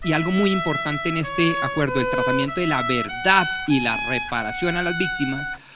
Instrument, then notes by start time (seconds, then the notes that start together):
oboe
0.01 E5
1.23 C#5
1.86 B4
2.47 E5
3.08 F#5
3.69 G#5
4.34 F#5